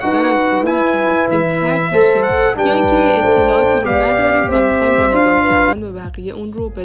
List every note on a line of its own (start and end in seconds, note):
0.00 0.62 D#4
0.00 0.65 F#4
0.00 1.90 B4
0.00 0.64 F#5
0.62 1.25 E4
0.62 1.93 E4
0.62 1.29 G#5
1.28 1.91 E3
1.28 2.22 E5
1.90 2.56 A3
1.90 2.54 A4
1.90 2.54 C5
2.22 2.54 F#5
2.54 3.19 G3
2.54 3.82 D4
2.54 3.21 B4
2.54 3.85 G5
3.21 3.84 A3
3.21 3.84 C5
3.83 4.47 B3
3.83 5.11 G4
3.83 4.47 D5
3.83 4.49 F5
4.47 5.11 C4
4.47 5.42 C5
4.47 5.15 E5
5.11 5.73 D4
5.11 5.73 F4
5.11 5.73 F5
5.42 5.73 B4